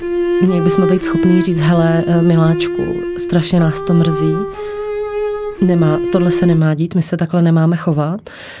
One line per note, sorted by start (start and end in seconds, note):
0.00 0.48 F4
0.48 0.98 G4
1.00 1.48 E4
1.48 3.51 F4
3.57 4.54 G4
4.54 5.56 G#4
5.57 6.59 F4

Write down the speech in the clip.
měli bychom být schopní říct, hele, miláčku, strašně nás to mrzí, nemá, tohle se nemá dít, my se takhle nemáme chovat,